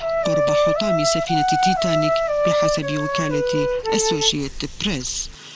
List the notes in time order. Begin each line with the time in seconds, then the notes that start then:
0.00 E5
0.23 D5
0.74 E5
1.26 F#5
1.76 E5
2.28 D5
2.81 C#5
3.30 B4
3.83 A4